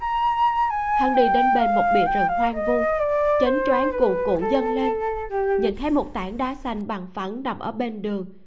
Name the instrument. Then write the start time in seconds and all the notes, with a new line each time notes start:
flute
0.00 A#5
0.70 G#5
1.14 G5
1.60 F5
2.05 G5
2.28 F5
2.53 D#5
2.99 D5
3.45 C5
3.91 B4
4.40 A4
5.29 G4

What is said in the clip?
Hắn đi đến bên một bìa rừng hoang vu chánh choáng cuồn cuộn dâng lên. Nhìn thấy một tảng đá xanh bằng phẳng nằm ở bên đường,